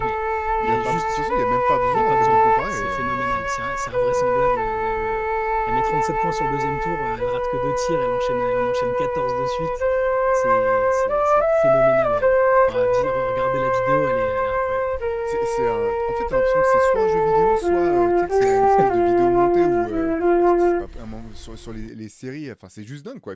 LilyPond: \new Staff \with { instrumentName = "flute" } { \time 4/4 \tempo 4 = 92 a'2 b'4 a'4 | cis''2 b'4 a'4~ | a'2. b'4~ | b'2. c''4~ |
c''4 d''8 e''4 d''16 c''8. b'8 | c''2. ais'4~ | ais'4 c''4 a'4 f'4 | g'4 f'4. e'8 f'4 | }